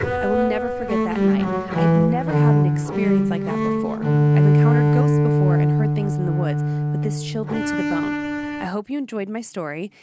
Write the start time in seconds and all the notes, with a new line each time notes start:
0.02 B3
0.88 A3
1.13 G3
1.44 F#3
1.73 E3
2.30 D3
2.92 G3
3.48 A3
4.03 D3
7.52 D4